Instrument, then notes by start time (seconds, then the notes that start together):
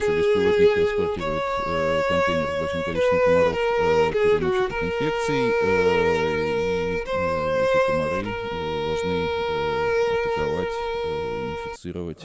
violin
0.00 G#4
1.19 C#5
2.94 B4
3.53 A#4
4.12 G#4
4.41 F#4
4.70 A#4
7.05 C5
8.24 A#4